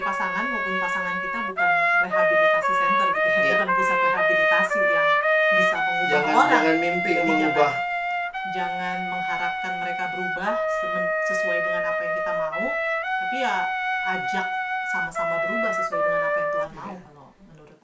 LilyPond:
\new Staff \with { instrumentName = "trumpet" } { \time 4/4 \tempo 4 = 115 cis''2. f''4 | dis''4 cis''4 dis''4 c''4 | dis''4 d''4 dis''4 fis''4 | f''1 |
fis''1 | dis''1 | e''4 fis''2.~ | fis''4 e''4. d''4. | }